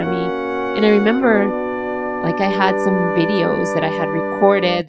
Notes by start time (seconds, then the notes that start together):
0.00 A#3 C#4 F#4 F#5
1.21 B3 D4 D5
2.41 G3 B4